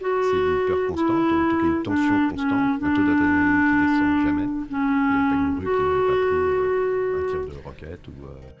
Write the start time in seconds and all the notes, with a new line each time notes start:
0.00 F#4
0.93 E4
1.85 D4
2.33 C#4
2.78 D4
4.69 C#4
5.62 F#4